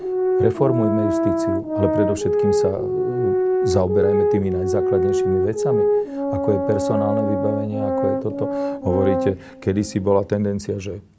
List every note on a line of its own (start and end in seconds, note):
0.00 0.54 F#4
0.54 1.62 E4
1.62 2.17 D#4
2.17 2.72 G#4
2.76 3.86 F#4
3.86 4.41 G#4
4.41 5.51 F#4
5.52 6.05 G#4
6.05 7.69 C#4
7.69 8.24 C4
8.26 8.80 C#4
8.80 9.35 C4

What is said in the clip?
reformujme justíciu, ale predovšetkým sa zaoberajme tými najzákladnejšími vecami ako je personálne vybavenie, ako je toto. Hovoríte, kedysi bola tendencia, že